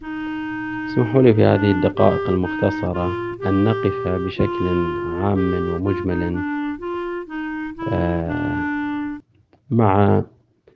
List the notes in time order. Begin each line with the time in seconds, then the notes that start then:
0.01 D#4
1.47 D4
1.94 G4
2.40 D#4
2.90 F4
3.38 G4
4.35 F4
5.32 G4
5.82 F4
6.06 D#4
6.31 D4
6.78 F4
7.26 D#4
7.74 E4
8.25 D4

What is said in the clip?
اسمحوا لي في هذه الدقائق المختصرة أن نقف بشكل عام ومجمل آه، مع